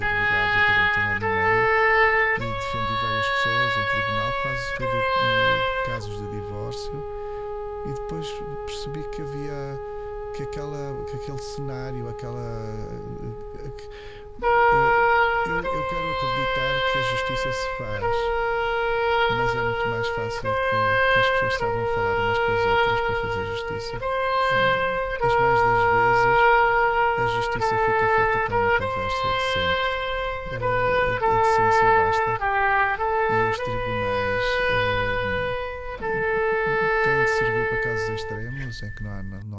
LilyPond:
\new Staff \with { instrumentName = "oboe" } { \time 4/4 \tempo 4 = 50 gis'4 a'4 cis''2 | c''4 gis'2.~ | gis'1 | ais'4 c''2 ais'4~ |
ais'4 c''4 ais'2 | c''4 ais'2 a'8. ais'16 | c''4. b'8 a'4 g'8 a'8 | b'2 a'2 | }